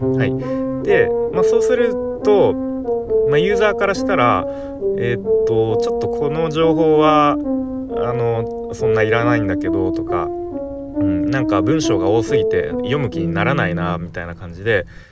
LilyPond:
\new Staff \with { instrumentName = "tuba" } { \time 4/4 \tempo 4 = 137 c4 c'4 ais4 a4 | b4 c'4. ais8 a4 | ais4 c'4 cis'4 g4 | a4 ais2 dis'4 |
d'4 c'4 ais2 | a4 d'4 e'4 f'4 | cis'4 d'4 dis'4 e'4 | a4 b4 e2 | }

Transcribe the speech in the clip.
はい、で、まあ、そうすると、まあ、ユーザーからしたらえー、っとちょっとこの情報はあのそんないらないんだけどとかうん、なんか文章が多すぎて読む気にならないなみたいな感じで。